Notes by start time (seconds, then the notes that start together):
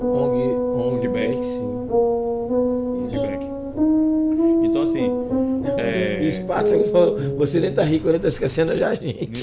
0.00 B3
1.88 A#3
2.48 B3
3.12 C#4
3.76 D#4
4.36 E4
4.98 B3
5.30 C4
5.63 C#4
5.92 F#3
6.57 G#3
7.18 C#3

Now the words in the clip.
Ong, Ong, Ong back. back. sim. Ong Isso. back. Então assim, é, E Espartaco falou, você nem tá rico, ele tá esquecendo já a nem gente.